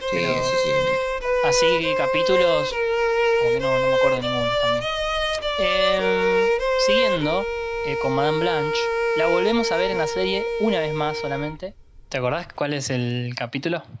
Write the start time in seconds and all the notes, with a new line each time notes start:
0.00 C5
1.21 B4
1.81 C5
2.71 A#4
3.59 C5
4.21 D5
4.80 D#5
5.41 D5
5.99 A#4
6.58 C5
7.20 A#4